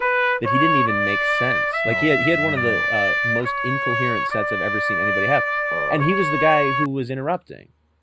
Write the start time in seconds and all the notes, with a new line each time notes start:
0.00 B4
0.44 C#5
0.86 D5
1.72 E5
2.56 D5
3.44 C#5
4.30 D5
5.99 C#5